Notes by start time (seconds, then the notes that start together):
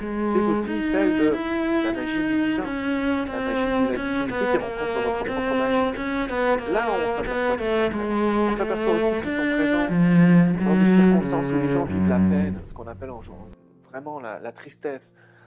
0.00 G#3
0.66 D#4
1.32 E4
1.94 D#4
2.64 C#4
3.27 C4
3.95 C#4
4.29 B3
4.59 A#3
5.27 C4
5.96 C#4
6.29 B3
6.58 A#3
7.26 B3
7.58 A3
7.92 G#3
8.57 A3
9.23 D4
9.89 F3
10.59 F#3
11.20 C#3
11.87 F#2